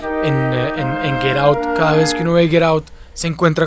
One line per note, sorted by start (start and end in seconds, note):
0.00 0.76 D#3
0.00 1.55 D#4
0.00 0.77 G4
0.00 0.75 D#5
0.75 1.52 G#3
0.75 1.51 C5
0.75 2.27 F5
1.51 2.28 A#3
1.51 2.31 D4
1.51 1.89 A#4
1.91 2.29 G#4